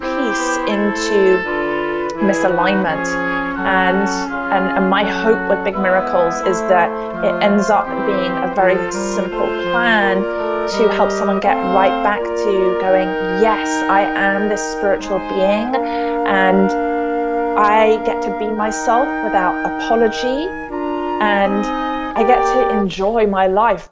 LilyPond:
<<
  \new Staff \with { instrumentName = "flute" } { \time 4/4 \tempo 4 = 84 c''2 b'2 | cis''4 a'4 gis'4 a'4 | b'4 c''2.~ | c''2 d''4 dis''4 |
f''4 d''4 g''2~ | g''4 gis''4 f''2~ | f''2 g''2~ | g''8 gis''8 ais''4 gis''4 g''4 | }
  \new Staff \with { instrumentName = "oboe" } { \time 4/4 g'4 a'2 gis'8 fis'8 | gis'4 fis'4 f'4 fis'4 | e'2 f'4 g'4 | a'8 ais'8 c''4 ais'2 |
c''4 ais'2.~ | ais'4 c''4 ais'2~ | ais'1~ | ais'2 dis''4 d''4 | }
  \new Staff \with { instrumentName = "clarinet" } { \time 4/4 e'2 f'4 e'8 dis'8 | cis'1 | b4 a2 c'4 | f'2. g'4 |
c'4 f'4 dis'2~ | dis'2 d'2~ | d'2 dis'2~ | dis'4 f'4 dis'4 g'4 | }
  \new Staff \with { instrumentName = "bassoon" } { \time 4/4 c'8 b8 a4 d4 e4 | f4 fis4 cis4 fis4 | gis4 a4 f4 e4 | f8 g8 a8 f8 ais8 a8 g4 |
a4 ais4 dis4 dis'4 | dis4 gis4 ais2~ | ais2 dis'2 | dis4 d'4 c'4 ais4 | }
>>